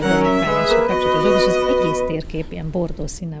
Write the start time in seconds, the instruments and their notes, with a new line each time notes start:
0.00 bassoon F#3, viola C#4, flute A#4, violin F#5
0.24 violin E5
0.44 bassoon G#3, viola G#4, flute B4
0.68 bassoon A#3
0.88 bassoon B3, viola F#4, violin D#5